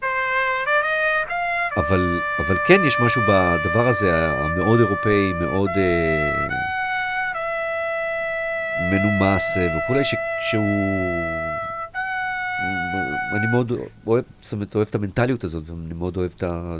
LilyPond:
\new Staff \with { instrumentName = "trumpet" } { \time 4/4 \tempo 4 = 141 c''4. d''8 dis''4 f''4 | d''1~ | d''1~ | d''4~ d''16 e''2 fis''8.~ |
fis''4~ fis''16 e''2~ e''8.~ | e''1~ | e''1 | fis''1 | }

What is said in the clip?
אבל, אבל כן, יש משהו בדבר הזה, המאוד אירופאי, מאוד אה, מנומס אה, וכולי, ש, שהוא... אני מאוד אוהב, זאת אומרת, אוהב את המנטליות הזאת, ואני מאוד אוהב את ה...